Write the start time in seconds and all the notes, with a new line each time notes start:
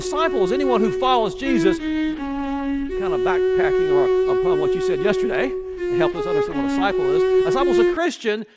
0.00 F#4
1.45 E4
1.79 D#4
2.18 C#4
2.89 F#4
5.77 F4
6.14 G#4
6.52 C#4
6.88 F#4
7.57 F4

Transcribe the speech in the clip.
disciple is anyone who follows Jesus, kind of backpacking upon what you said yesterday, and help us understand what a disciple is. A disciple is a Christian